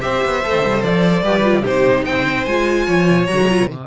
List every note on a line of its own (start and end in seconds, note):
0.00 0.24 C4
0.00 0.41 G4
0.00 1.22 C5
0.00 0.82 E5
0.24 0.45 B3
0.43 0.64 A3
0.43 1.24 A4
0.64 0.83 G3
0.82 1.22 F3
0.82 1.64 D5
1.22 1.63 G3
1.22 1.42 G4
1.22 1.61 B4
1.42 1.62 F4
1.61 2.05 C3
1.61 2.47 D#4
1.61 2.02 G4
1.61 2.05 C5
2.05 2.45 C4
2.05 2.86 C5
2.05 2.45 G5
2.45 2.86 G#3
2.45 3.27 F4
2.45 3.26 G#5
2.86 3.28 F3
2.86 3.67 C#5
3.26 3.67 F#3
3.26 3.48 F#4
3.26 3.67 A#5
3.49 3.67 F4